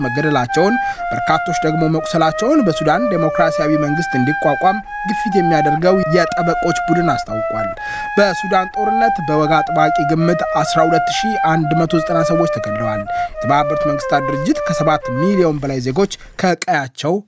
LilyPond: \new Staff \with { instrumentName = "flute" } { \time 4/4 \tempo 4 = 124 gis''4 g''4 f''2 | dis''2 d''2 | g''2 gis''4 g''4 | dis''4 f''2 e''4 |
gis''2 g''4 gis''8 g''8 | f''4 dis''4 f''4 g''4 | f''8 dis''8 d''4 dis''4 f''8 dis''8 | d''4 c''4 d''4 c''4 | }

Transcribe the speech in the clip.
መገደላቸውን፣ በርካቶች ደግሞ መቁሰላቸውን በሱዳን ዴሞክራሲያዊ መንግስት እንዲቋቋም ግፊት የሚያደርገው የጠበቆች ቡድን አስታውቋል። በሱዳን ጦርነት በወግ አጥባቂ ግምት 12190 ሰዎች ተገድለዋል። የተባበሩት መንግስታት ድርጅት ከ7 ሚሊዮን በላይ ዜጎች ከቀያቸው